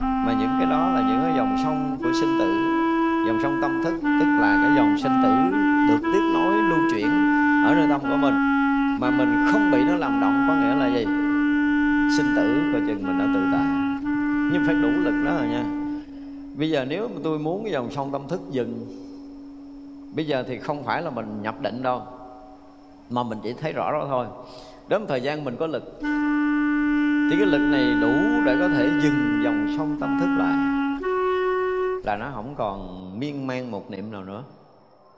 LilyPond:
\new Staff \with { instrumentName = "clarinet" } { \time 4/4 \tempo 4 = 60 c'2 e'2 | d'4 c'8 d'8 e'4 d'4 | cis'4 d'4 cis'4 d'4~ | d'4 cis'4 d'2 |
cis'1~ | cis'1~ | cis'2 d'2~ | d'2 cis'4 fis'4 | }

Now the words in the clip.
Mà những cái đó là những cái dòng sông của sinh tử, dòng sông tâm thức, tức là cái dòng sinh tử được tiếp nối, lưu chuyển ở nơi tâm của mình. Mà mình không bị nó làm động có nghĩa là gì? Sinh tử, coi chừng mình đã tự tại. Nhưng phải đủ lực đó rồi nha bây giờ nếu mà tôi muốn cái dòng sông tâm thức dừng, bây giờ thì không phải là mình nhập định đâu, mà mình chỉ thấy rõ đó thôi. Đến thời gian mình có lực, thì cái lực này đủ để có thể dừng dòng sông tâm thức lại. Là nó không còn miên man một niệm nào nữa.